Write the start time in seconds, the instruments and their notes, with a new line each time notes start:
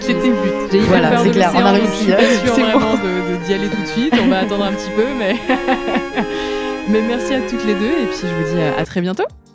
0.00 cello G#3, viola C4, violin G#4 C5
0.35 viola C#4
0.67 cello D#3, viola D#4, violin G4 A#4
1.00 cello F3, violin G#4
1.36 cello G3, violin A#4 D#5
2.03 cello G#3, violin C5 F5
2.71 cello A#3, viola D4, violin A#4
3.39 cello D#3, viola D#4, violin G5
4.09 cello G#3, violin C5 G#5
5.42 cello C#4, viola F4, violin C#5
6.11 cello C4, viola D#4, violin G#4
6.84 cello G#3, violin C5
7.16 viola F4
7.35 viola F#4
7.50 cello C#4, viola F4, violin C#5
7.83 cello D#4, viola F#4
8.17 cello F4, viola G#4, violin C5
8.52 cello C4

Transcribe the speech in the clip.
C'était le but. J'ai eu voilà, peur de clair, on a réussi. Je suis pas hein. sûre vraiment bon. de d'y aller tout de suite. On va attendre un petit peu, mais mais merci à toutes les deux. Et puis je vous dis à, très bientôt.